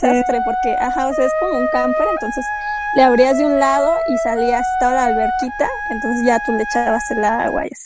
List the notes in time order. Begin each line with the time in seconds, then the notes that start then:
0.00 F#5
1.10 D#5
2.16 G#5
3.28 E5
4.35 F#5
5.45 G#5